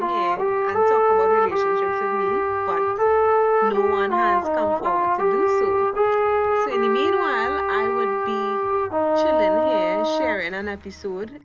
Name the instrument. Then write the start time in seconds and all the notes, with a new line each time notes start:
trombone
0.00 F4
0.39 G4
0.74 A4
1.50 G4
2.98 A4
3.74 G4
4.10 F4
4.43 D#4
4.83 F4
5.19 G4
5.95 G#4
6.70 G4
8.91 D#4